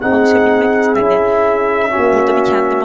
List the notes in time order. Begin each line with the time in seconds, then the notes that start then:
0.00 C4 D#4 G#4 F#5
0.94 C#4 E4 E5
1.89 C#4 F#4
1.96 A#3